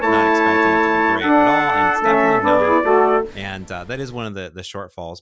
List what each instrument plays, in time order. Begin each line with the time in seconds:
0.00 bassoon A3, saxophone E4, trumpet C#5 A5
1.19 bassoon D4, saxophone D4, trumpet A4 F#5
2.01 bassoon A3, saxophone C#4, trumpet E5
2.40 bassoon B3, saxophone D4, trumpet D5
2.60 saxophone E4, trumpet G#4
2.84 bassoon A3, saxophone F#4, trumpet A4